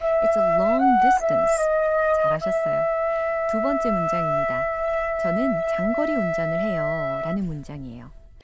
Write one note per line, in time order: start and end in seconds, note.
0.00 0.79 E5
0.79 1.19 F#5
1.20 1.57 E5
1.57 2.37 D#5
2.40 7.40 E5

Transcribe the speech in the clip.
It's a long distance. 잘하셨어요. 두 번째 문장입니다. 저는 장거리 운전을 해요. 라는 문장이에요.